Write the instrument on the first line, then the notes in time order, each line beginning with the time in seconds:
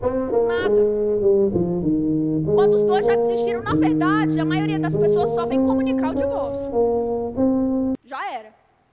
tuba
0.02 C4
0.31 A#3
0.63 G#3
1.21 G3
1.54 F3
1.82 D#3
2.46 G#3
3.02 A#3
3.69 D#3
4.92 G#3
5.20 A#3
5.50 C4
6.14 C#4
6.72 A#3
7.36 C4